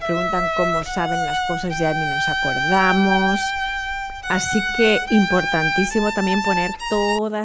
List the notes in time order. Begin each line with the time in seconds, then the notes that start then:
0.00 E5
0.85 F#5
1.69 G5
4.22 F#5
5.07 G5
5.90 A5
6.79 A#5